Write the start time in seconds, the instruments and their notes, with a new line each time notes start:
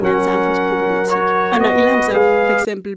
0.00 tuba F#3, trombone C#4, horn A#4, trumpet F#5
1.09 trombone F#4, trumpet C#5
1.58 tuba B3, horn B4, trumpet D#5
2.12 tuba G#3, trombone G#4, trumpet F5